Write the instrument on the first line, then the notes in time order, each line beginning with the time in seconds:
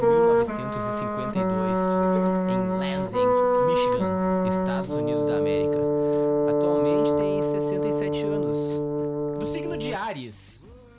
bassoon
0.00 A#3
0.47 G#3
1.33 F#3
3.12 B3
3.98 F#3
4.86 D3